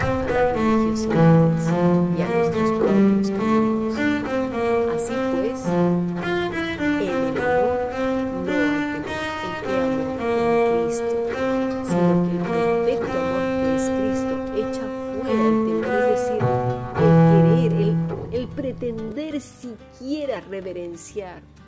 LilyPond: \new Staff \with { instrumentName = "double bass" } { \time 4/4 \tempo 4 = 106 c'8 b8 a4 e4 f4 | ais8 a8 g4 a4 d'8 c'8 | ais4 c'4 f4 f'8 e'8 | d'8 c'8 b4 c'4 d'4 |
dis'4 c'4 ais2 | c'4 f4 ais4 c'4~ | c'2. a4 | b4 b,4 e2 | }